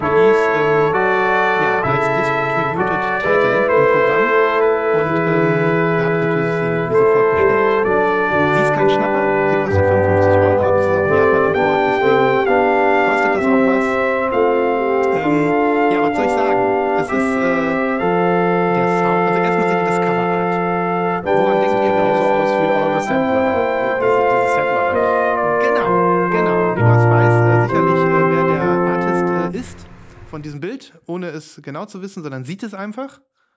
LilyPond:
<<
  \new Staff \with { instrumentName = "trumpet" } { \time 4/4 \tempo 4 = 65 cis''4 d''4 e''4 d''4 | c''4 b'2~ b'8 c''8~ | c''8 d''4 b'4 g'4 d''8~ | d''8 g''4 f''4 e''4 f''8~ |
f''2~ f''8 e''4 f''8~ | f''2. g''4~ | g''2 f''4 dis''8 d''8 | c''4 ais'4 c''4 a'4 | }
  \new Staff \with { instrumentName = "horn" } { \time 4/4 a'2.~ a'8 b'8~ | b'8 a'4 gis'2 a'8~ | a'4 fis'8 g'4 d'4 g'8~ | g'2.~ g'8 f'8 |
g'8 a'4 g'4 c''4.~ | c''2. b'4~ | b'4 c''2~ c''8 ais'8~ | ais'8 a'8 f'4 g'4 f'4 | }
  \new Staff \with { instrumentName = "trombone" } { \time 4/4 e'4 fis'4 e'4 fis'8 e'8~ | e'1~ | e'8 d'2 b4. | c'8 d'8 c'8 d'4 c'4.~ |
c'8 f'4 d'4 g'4 a'8~ | a'2. d'4~ | d'4 e'4 f'2~ | f'8 dis'8 d'4 c'2 | }
  \new Staff \with { instrumentName = "tuba" } { \time 4/4 a4 fis4 cis4 fis8 gis8 | a4. e2 a8 | g8 fis8 d8 g4 g,4 g8 | a8 b8 a8 b4 c'4 a8~ |
a8 d'4 b4 c'4 f8~ | f2. g4~ | g4 c'8 ais8 a4 ais4 | f4 ais,4 e4 f4 | }
>>